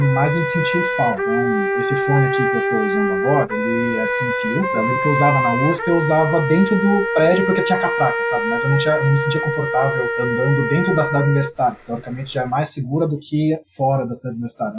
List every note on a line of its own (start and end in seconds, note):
0.00 1.15 B4
1.17 3.48 G4
3.49 4.62 B4
4.62 5.77 C5
5.78 11.55 A#4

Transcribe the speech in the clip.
mais a gente sentiu falta. Então, esse fone aqui que eu estou usando agora, ele é sem fio. Eu lembro que eu usava na USP, eu usava dentro do prédio porque tinha catraca, sabe? Mas eu não, tinha, não me sentia confortável andando dentro da cidade universitária, que teoricamente já é mais segura do que fora da cidade universitária.